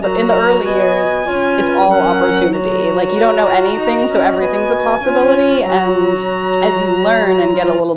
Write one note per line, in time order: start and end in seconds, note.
0.00 0.64 F#3
0.00 1.24 F#4
0.00 0.64 A#4
0.00 0.64 A#5
0.64 1.27 B3
0.64 1.26 D#5
0.64 1.90 G#5
1.24 1.87 C#4
1.24 1.86 F4
1.24 1.57 C#5
1.58 1.89 B4
1.87 3.12 F#3
1.87 2.50 C#4
1.87 2.51 A#4
1.87 2.52 F#5
2.50 5.00 F#4
2.50 3.74 C#5
2.50 4.40 A#5
3.14 3.44 F#4
3.44 3.75 F4
3.74 4.07 D#4
3.74 4.99 D#5
4.07 4.38 C#4
4.38 5.00 B3
4.38 5.62 G#5
5.00 5.62 C#4
5.00 5.64 F4
5.00 7.80 C#5
5.62 7.80 F#3
5.62 7.50 F#4
5.62 7.80 A#5
7.50 7.80 F4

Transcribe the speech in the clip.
the, in the early years, it's all opportunity. Like you don't know anything, so everything's a possibility. And as you learn and get a little